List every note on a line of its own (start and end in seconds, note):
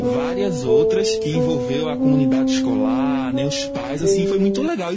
0.00 0.65 B3
0.65 1.33 A3
1.33 1.98 B3
1.98 3.32 C4
3.32 3.99 C#4
4.01 4.68 G3